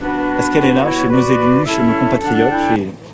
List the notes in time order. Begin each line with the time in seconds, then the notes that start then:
0.00 B3 D4 F#4 B4
0.82 E4 C#5
1.08 F#4 B4 D5
1.64 C#4 E4 A4 E5
2.22 D4 F#5
2.50 E4 G5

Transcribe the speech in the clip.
Est-ce qu'elle est là chez nos élus, chez nos compatriotes, chez